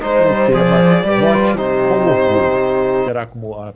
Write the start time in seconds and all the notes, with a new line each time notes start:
0.00 G#3 D#4 C5
0.26 G3
0.53 F3 G#4 D5
1.03 G3 G4 B4
1.32 F4
1.54 C3 D#4 G4 C5